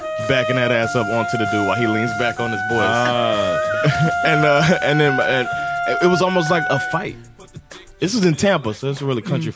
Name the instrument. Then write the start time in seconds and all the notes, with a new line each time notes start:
clarinet
0.00 D#5
0.79 F5
2.35 F#5
3.12 D#5
3.89 F5
4.67 F#5
5.44 F5
6.26 F#5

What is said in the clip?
backing that ass up onto the dude while he leans back on his boys. and uh, and then and it was almost like a fight. This is in Tampa, so it's really country Mm.